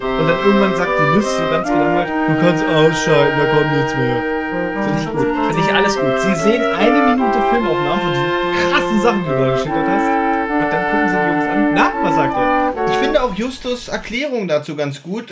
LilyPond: <<
  \new Staff \with { instrumentName = "flute" } { \time 4/4 \tempo 4 = 146 e''2 d''4 dis''4 | f''4 g''2.~ | g''1~ | g''8 ais''2 e''4.~ |
e''8 f''4 g''4 a''4.~ | a''2~ a''8 e''4 g''8~ | g''4. fis''2~ fis''8~ | fis''8 g''8 a''4 g''4 fis''4 | }
  \new Staff \with { instrumentName = "oboe" } { \time 4/4 c''2 d''4 c''4 | ais'1~ | ais'1~ | ais'4 c''8 d''4 c''4 e''8~ |
e''8 d''4 c''2~ c''8~ | c''2.~ c''8 a'8~ | a'1~ | a'2 d''4 cis''4 | }
  \new Staff \with { instrumentName = "clarinet" } { \time 4/4 g'1 | f'4 dis'2.~ | dis'1~ | dis'8 d'4 g'2 a'8 |
ais'8 a'4 g'4 f'4.~ | f'2~ f'8 g'4 e'8~ | e'4. d'2~ d'8~ | d'4 e'4 d'4 fis'4 | }
  \new Staff \with { instrumentName = "bassoon" } { \time 4/4 c4 c'4 b4 c'4 | d'4 dis'2 dis4~ | dis2. f8 g8~ | g16 a16 ais8 a8 g4 c'4 cis'8~ |
cis'8 d'4 e'4 f'4.~ | f'8 f2 c'4 cis'8~ | cis'4. d'4. d4 | d'4 cis'4 b4 a4 | }
>>